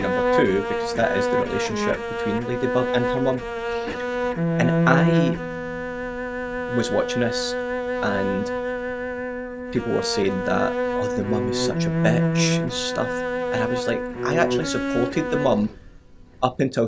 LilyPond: \new Staff \with { instrumentName = "cello" } { \time 4/4 \tempo 4 = 123 b4 ais4 b4 ais8 gis8 | ais4 b2 ais4 | b4 e2 b4~ | b1~ |
b1 | ais4 b2 b,4 | e2 b2~ | b4 b,4 cis'4 b4 | }